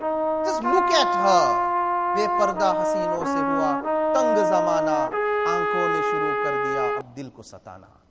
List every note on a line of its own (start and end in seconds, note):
0.00 0.63 D#4
0.63 2.55 F4
2.55 3.19 D#4
3.23 3.83 C#4
3.83 5.11 D#4
5.12 7.01 G#4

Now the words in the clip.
Just look at her. बेपर्दा हसीनों से हुआ तंग जमाना आंखों ने शुरू कर दिया अब दिल को सताना